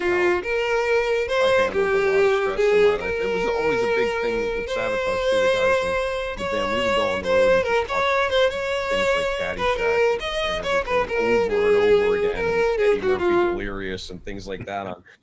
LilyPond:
\new Staff \with { instrumentName = "violin" } { \time 4/4 \tempo 4 = 141 f'4 ais'2 c''4 | g'2 gis'4 ais'4~ | ais'2. c''4~ | c''2. cis''4~ |
cis''4 c''4 ais'8 cis''4 c''8 | cis''2~ cis''8 b'8 ais'4 | dis''4 cis''8 b'8 ais'4 gis'4~ | gis'4 ais'4 gis'8 fis'8 f'4 | }